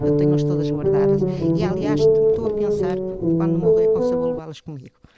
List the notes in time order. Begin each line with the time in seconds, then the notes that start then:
0.00 D3
0.83 G3
1.19 F#3
1.39 E3
1.61 F#3
1.80 D3
1.98 A3
2.43 G#3
2.78 F#3
3.21 E3
3.62 A3
3.97 B3